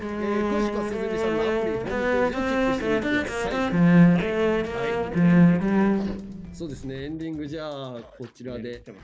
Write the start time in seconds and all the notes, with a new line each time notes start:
0.00 G#3
0.92 A3
1.89 B3
2.32 C4
2.81 A3
3.02 D4
3.27 A#3
3.51 C4
3.71 F3
4.21 A3
4.65 A#3
5.15 F3
5.60 G3